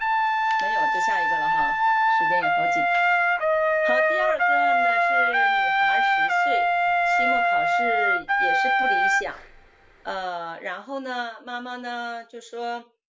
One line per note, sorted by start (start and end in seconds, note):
0.00 2.42 A5
2.42 3.39 F5
3.40 4.36 D#5
4.39 5.33 F5
5.33 6.29 G5
6.29 8.22 F5
8.27 9.24 G5